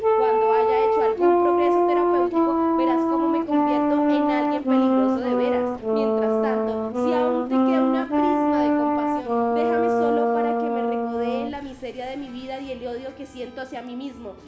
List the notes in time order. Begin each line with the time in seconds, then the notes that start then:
0.00 A4
1.14 F4
2.29 E4
3.45 D4
4.62 C4
5.19 B3
5.79 A3
6.91 B3
7.47 C4
8.07 D4
9.22 A#3